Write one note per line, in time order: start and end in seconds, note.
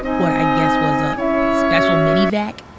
0.00 1.15 C4
0.00 1.15 D#4
0.00 1.16 D#5
0.00 1.19 G#5
1.15 2.30 C#4
1.15 1.73 E4
1.15 2.30 C#5
1.15 2.30 E5
1.75 2.30 F#4